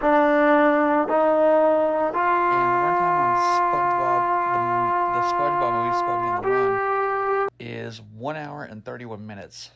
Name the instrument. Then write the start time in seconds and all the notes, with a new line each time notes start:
trombone
0.01 D4
1.08 D#4
2.13 F4
6.43 G4